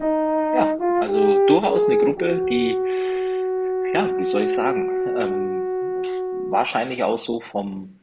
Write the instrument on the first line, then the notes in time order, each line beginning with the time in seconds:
horn
0.00 D#4
0.78 F4
1.07 G4
1.61 G#4
2.16 F#4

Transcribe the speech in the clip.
Ja, also durchaus eine Gruppe, die, ja, wie soll ich sagen, ähm, wahrscheinlich auch so vom,